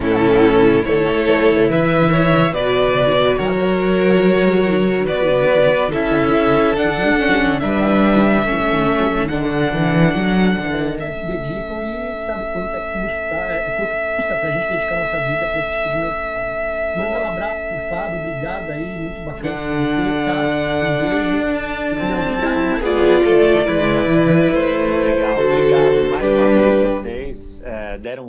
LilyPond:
<<
  \new Staff \with { instrumentName = "violin" } { \time 4/4 \tempo 4 = 71 a'4 cis''4 e''4 d''4 | cis''2 d''4 e''4 | fis''4 e''2 fis''4~ | fis''4 e''2.~ |
e''1~ | e''2. fis''4~ | fis''4. a''4. d''4~ | d''4 c''2 b'4 | }
  \new Staff \with { instrumentName = "violin" } { \time 4/4 e'4 a'4 b'8 cis''8 b'4 | ais'2 b'4 a'4~ | a'4 b'4 a'2~ | a'1~ |
a'1~ | a'1~ | a'2. gis'8 a'8 | b'2 a'4 g'4 | }
  \new Staff \with { instrumentName = "viola" } { \time 4/4 cis'4 e'2 fis'4~ | fis'2. e'4 | d'8 cis'8 d'4 cis'4 d'4~ | d'4 cis'2.~ |
cis'1~ | cis'2. d'4~ | d'2~ d'8 e'8 f'4 | e'2 fis'4 d'4 | }
  \new Staff \with { instrumentName = "cello" } { \time 4/4 a,4 a4 e4 b,4 | fis2 b4 cis'4 | d'4 g4 a4 d8 e8 | fis8 d8 a2.~ |
a1~ | a2. d4~ | d4 d'4 c'4 b8 a8 | gis8 e8 a4 d4 g4 | }
>>